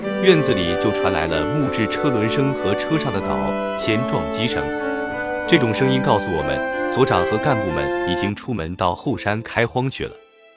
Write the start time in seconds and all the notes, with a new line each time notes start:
0.00 G3 B3 G4 D5
0.32 A3 C4
0.50 F#4
0.64 B3 D4 G4
0.95 C4
1.29 D4 F#4 A4
1.60 C4
1.95 B3
2.25 A3
2.55 B3 D5
2.88 A3
3.17 G3 B4 E5
3.83 A3 C#4 A4
4.46 D4 F#5
4.78 C#4
5.12 B3 B4
5.45 A3
5.74 G3 G5
6.38 C4 E4 C5
6.71 D4 F4
7.02 E4 G4
7.35 C4 E4
7.67 F4 A5